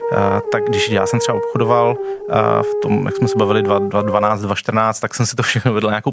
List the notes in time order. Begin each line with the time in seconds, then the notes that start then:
0.00 A#4
0.44 G#4
0.88 A#4
1.53 G#4
1.95 G4
2.19 G#4
3.06 G4
3.92 C5